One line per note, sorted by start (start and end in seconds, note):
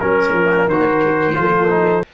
0.00 0.33 F#3
0.00 0.69 C#4
0.00 0.68 A#4
0.00 1.37 A#4
0.33 0.67 F3
0.67 1.35 D#3
0.67 1.34 F#4
0.67 2.03 C5
1.34 2.03 F3
1.34 1.68 F4
1.34 2.03 A4
1.69 2.03 D#4